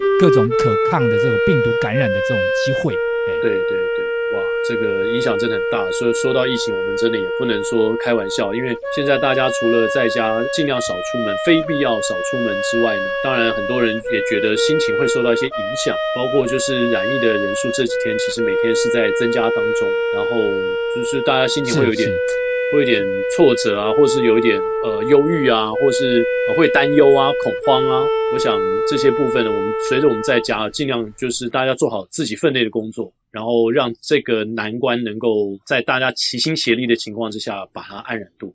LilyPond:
\new Staff \with { instrumentName = "clarinet" } { \time 4/4 \tempo 4 = 63 g'8 a'8 ais'4 c''4 ais'4~ | ais'1~ | ais'4~ ais'16 cis''2 dis''8.~ | dis''16 cis''2~ cis''8 b'8 ais'8.~ |
ais'16 dis''4 cis''4. b'8 ais'8.~ | ais'2. b'4~ | b'4 a'2 b'4~ | b'4 a'2. | }